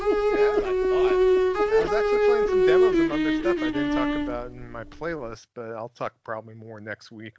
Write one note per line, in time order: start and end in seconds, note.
0.00 0.62 G#4
0.64 1.55 F#4
1.55 1.68 G#4
1.68 1.84 A4
1.87 2.47 G#4
2.47 2.94 F#4
2.94 3.09 E4
3.11 3.42 D#4
3.44 3.57 F4
3.57 3.73 D#4
3.73 4.34 D4